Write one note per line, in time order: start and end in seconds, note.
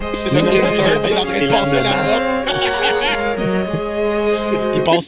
0.00 1.20 G#3
0.00 2.42 G#4
0.00 1.20 C5
0.00 1.23 D#5
1.23 1.84 C#4
1.23 4.29 C#5
1.23 2.45 F5
1.85 2.44 C4
2.42 3.06 A#3
2.42 2.73 F#4
2.42 3.05 F#5
2.74 3.05 G#4
3.05 3.36 G#3
3.05 3.66 A#4
3.05 3.36 F5
3.36 3.65 F#3
3.36 4.87 D#5
3.65 4.87 G#3
3.65 4.58 G#4
4.29 4.87 C5
4.58 4.87 F#4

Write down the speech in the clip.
C'est le intern, il est en train de la passer la mop. il passe